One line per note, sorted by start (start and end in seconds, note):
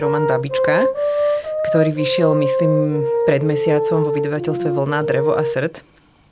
0.00 0.47 A#4
0.49 0.94 C5
0.94 1.43 D5
1.43 1.92 D#5
1.95 2.90 C5
2.90 3.37 A#4
3.37 4.34 A4
4.35 4.84 F4
4.85 5.57 A#4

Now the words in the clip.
román Babička, ktorý vyšiel, myslím, pred mesiacom vo vydavateľstve Vlna, Drevo a srd.